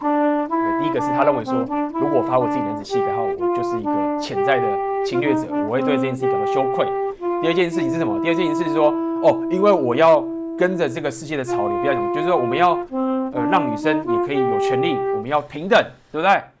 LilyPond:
\new Staff \with { instrumentName = "saxophone" } { \time 4/4 \tempo 4 = 126 d'4 e'4 d'4 c'8 d'8 | e'4 d'4 g'4 f'4 | d'4 g'4.~ g'16 f'16 dis'8 d'8 | c'4 g'2 f'4 |
e'1~ | e'1 | f'2. c'4 | d'4 dis'8 f'8 g'2 | }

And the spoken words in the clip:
，OK，第一个是他认为说，如果我发我自己男子气概的话，我就是一个潜在的侵略者，我会对这件事情感到羞愧。第二件事情是什么？第二件事情是说，哦，因为我要跟着这个世界的潮流，不要讲，就是说我们要呃让女生也可以有权利，我们要平等，对不对？